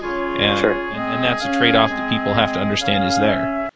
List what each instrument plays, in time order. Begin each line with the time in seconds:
0.00 bassoon C#3, clarinet F4, oboe G#4, flute C#5
0.91 bassoon G#3, clarinet C4, flute D#5
1.39 clarinet C#4, bassoon C#4, flute F5
1.86 bassoon G#3, clarinet C4, flute D#5
2.77 bassoon C#3, clarinet C#4, flute F5
3.26 flute E5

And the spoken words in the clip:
And, sure. and, and that's a trade off that people have to understand is there